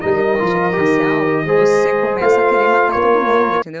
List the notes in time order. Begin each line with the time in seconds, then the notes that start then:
0.00 G3 D#4 A#4 D#5
0.39 F3 F4
0.72 D#3 G4
1.45 G#3 G#4 C5
2.20 A3 F4 F5
2.91 A#3 A#4 C#5